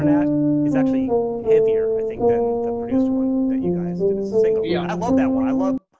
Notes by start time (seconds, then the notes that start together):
0.00 D4
0.71 C4
1.07 A#3
1.44 A3
2.19 A#3
2.90 C4
3.62 F3
3.99 G3
4.31 A3
4.68 F3
5.07 C4